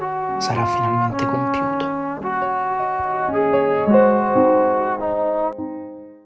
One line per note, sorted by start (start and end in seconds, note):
0.00 0.55 F#4
0.55 1.10 F4
1.10 2.21 C#4
2.22 3.33 F#4
3.33 3.88 G#4
3.89 4.99 F#4
4.99 5.53 D#4